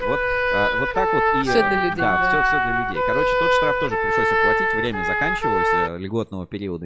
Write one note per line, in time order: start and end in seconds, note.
0.00 0.94 B4
0.94 1.43 A4
1.46 1.95 G4
1.97 2.95 F#4
2.95 3.90 B4
3.90 4.88 A4
4.92 5.41 G#4
5.41 5.88 A4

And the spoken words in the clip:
Вот, а, вот так вот и... Всё для людей, Да, да. Все, все для людей. Короче, тот штраф тоже пришлось оплатить. Время заканчивалось, э, льготного периода.